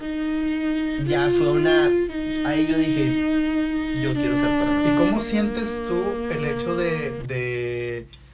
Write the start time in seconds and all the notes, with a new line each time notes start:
0.00 D#4
1.06 F4
2.09 D#4
4.15 D4
5.14 A#3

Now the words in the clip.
ya fue una... Ahí yo dije, yo quiero ser torero. ¿Y cómo sientes tú el hecho de, de,